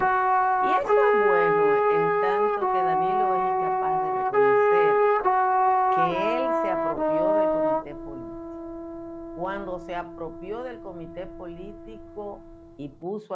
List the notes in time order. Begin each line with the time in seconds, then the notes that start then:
0.00 F#4
0.87 G#4
2.60 F#4
4.33 G#4
5.23 F#4
6.09 E4
6.96 D#4
7.82 E4